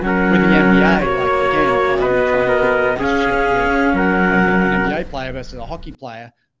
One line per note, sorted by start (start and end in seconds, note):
0.00 0.98 F#3
0.00 1.00 C#4
0.00 0.99 A#4
0.00 1.01 F#5
0.99 1.98 A#3
0.99 2.98 F#4
0.99 1.97 C#5
0.99 1.99 C#5
1.98 2.96 B3
1.98 2.48 B4
1.98 2.97 D#5
2.48 2.97 A#4
2.98 4.94 C#4
2.98 3.93 C#4
2.98 3.95 G#4
2.98 3.97 F5
3.93 4.91 F#3
3.93 4.93 A#4
3.93 4.95 F#5